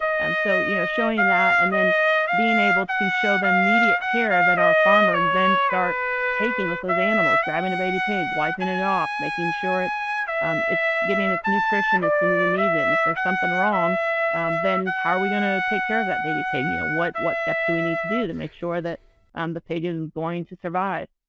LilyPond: \new Staff \with { instrumentName = "trumpet" } { \time 4/4 \tempo 4 = 105 dis''2 f''4 dis''4 | f''4 fis''4 f''4 fis''8 f''8 | dis''4 cis''4 b'2 | e''4 fis''2 gis''4~ |
gis''2 e''2 | a''4 d''4 e''4 fis''4 | e''2 fis''2~ | fis''2 e''2 | }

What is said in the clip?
Um, so you know, showing that and then being able to show the immediate care that our farmers then start taking with those animals, grabbing a baby pig, wiping it off, making sure it's um, it's getting its nutrition as soon as it needs it. And if there's something wrong, um, then how are we going to take care of that baby pig? You know, what what steps do we need to do to make sure that um, the pig is going to survive?